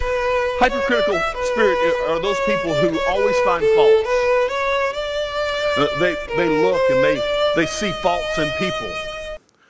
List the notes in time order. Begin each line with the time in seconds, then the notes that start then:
0.00 B4
0.68 C#5
0.90 D5
1.11 E5
1.34 B4
2.23 C#5
2.67 D5
2.93 C#5
3.14 B4
3.60 A4
4.04 B4
4.48 C#5
4.93 D5
6.28 A#4
6.72 C5
7.15 D5
7.60 D#5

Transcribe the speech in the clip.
Hypercritical spirit are those people who always find faults. Uh, they, they look and they, they see faults in people.